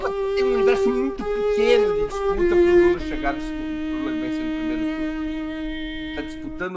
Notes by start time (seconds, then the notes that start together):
0.00 G4
1.20 G#4
2.10 G4
2.37 F4
2.98 D#4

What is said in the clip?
você tem um universo muito pequeno de disputa para o Lula chegar no segundo, para o Lula vencer no primeiro turno. Ele está disputando